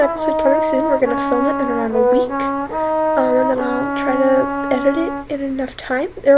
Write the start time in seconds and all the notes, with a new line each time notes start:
0.00 E4
0.17 D#4
1.04 C#4
1.89 B3
2.27 C#4
2.71 D#4
3.58 C#4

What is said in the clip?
episode coming soon. We're going to film it in around a week. Um, and then I'll try to edit it in enough time. There